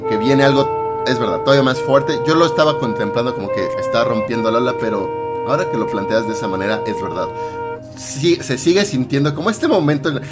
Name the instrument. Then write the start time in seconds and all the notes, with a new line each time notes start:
saxophone
0.00 A4
1.71 A#4
3.45 C5
4.30 A#4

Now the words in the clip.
viene algo, es verdad, todavía más fuerte. Yo lo estaba contemplando como que está rompiendo la ola, pero ahora que lo planteas de esa manera, es verdad. Sí, se sigue sintiendo como este momento